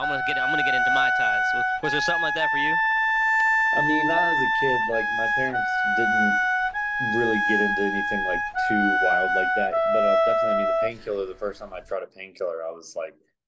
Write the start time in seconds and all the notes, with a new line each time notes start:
0.00 F#5
1.81 G#5
2.38 A5
4.91 G#5
5.51 F#5
6.72 G#5
8.53 F#5
9.70 E5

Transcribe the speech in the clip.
I'm gonna get, I'm gonna get into mai tais. Was, was there something like that for you? I mean, not as a kid. Like my parents didn't really get into anything like too wild like that. But uh, definitely, I mean, the painkiller. The first time I tried a painkiller, I was like,